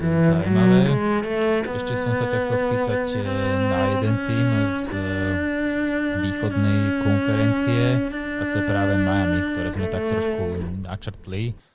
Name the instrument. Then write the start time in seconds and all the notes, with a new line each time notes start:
cello
0.00 E3
0.45 F#3
0.87 G#3
1.23 A3
1.65 B3
3.25 C4
4.05 C#4
4.91 D4
6.50 C#4
8.11 D4
9.79 A3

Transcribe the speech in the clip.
zaujímavé. Ešte som sa ťa chcel spýtať e, na jeden tým z východnej konferencie a to je práve Miami, ktoré sme tak trošku načrtli.